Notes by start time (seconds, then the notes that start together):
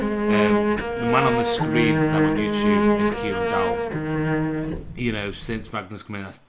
0.00 G#3
0.79 A#3
1.59 D#3
2.36 G#3
3.12 A#3
3.93 D#3